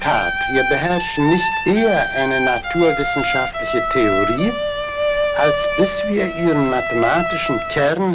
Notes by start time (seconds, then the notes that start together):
0.00 G5
0.84 A5
1.74 G5
2.63 F5
3.53 E5
4.38 D5
6.17 E5